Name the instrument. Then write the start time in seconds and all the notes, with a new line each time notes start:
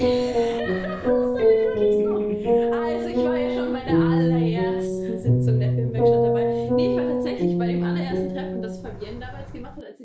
tuba
0.00 B3
0.33 A#3
0.66 F#3
1.04 B3
1.39 A3
1.74 G#3
2.44 A#3
3.13 B3
3.88 E3
4.54 F#3
5.26 B2
5.97 A#3
6.68 B3
7.39 F3
8.10 F#3